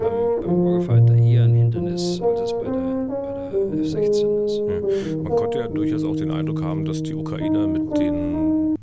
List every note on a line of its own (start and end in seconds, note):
0.00 0.41 A#3
0.46 0.88 F3
0.88 1.74 A#2
1.74 2.18 F3
2.21 2.64 A#3
2.65 3.08 C4
3.08 3.51 C#4
3.51 3.69 G3
3.69 3.91 D#3
3.94 4.82 G#3
4.82 5.02 G3
5.02 5.24 D#3
5.29 5.70 A#3
5.70 7.40 D#3
7.40 7.84 D#4
7.90 8.32 D4
8.32 8.76 D#4